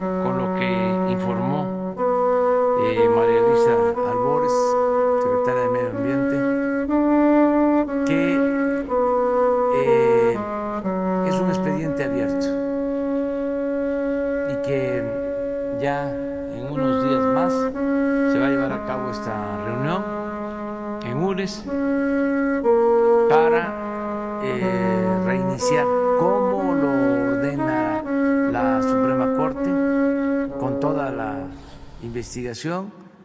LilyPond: \new Staff \with { instrumentName = "bassoon" } { \time 4/4 \tempo 4 = 61 fis2 b4 ais4 | b2 cis'4 d'4 | cis'4 b4 ais8 gis8 fis4 | cis'1~ |
cis'4 c'4 cis'4 gis4~ | gis2 cis'4 ais4 | gis4 fis4 b4 cis'4 | dis'8 cis'8 c'4 cis'4 cis4 | }